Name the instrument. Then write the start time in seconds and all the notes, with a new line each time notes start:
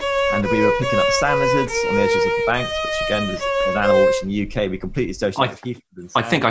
violin
0.00 C#5
0.43 B4
0.81 C#5
1.24 B4
1.68 A#4
2.53 D#5
3.39 C#5
3.81 C5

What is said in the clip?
and we were picking up sand lizards on the edges of the banks, which again is an animal which in the UK we completely associate I, with I think I